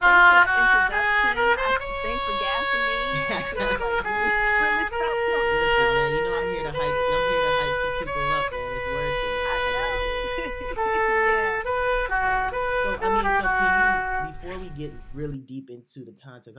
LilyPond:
\new Staff \with { instrumentName = "oboe" } { \time 4/4 \tempo 4 = 134 f'4 fis'4 gis'4 ais'8 c''8 | cis''1 | b'8 ais'8 gis'2 ais'4~ | ais'2. b'4~ |
b'2 cis''4 b'4~ | b'1 | a'2 b'4 fis'4 | b'4 a'8 g'8 fis'2 | }